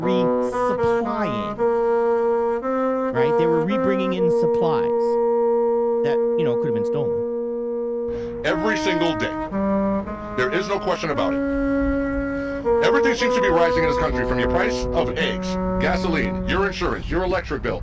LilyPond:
\new Staff \with { instrumentName = "bassoon" } { \time 4/4 \tempo 4 = 115 b,4 b8 ais8 gis4 ais4~ | ais4 c'4 ais4 c'4 | ais1~ | ais1~ |
ais16 dis'2 g4 gis8.~ | gis4~ gis16 cis'2~ cis'8.~ | cis'16 ais4 b4.~ b16 b,4~ | b,4 fis2. | }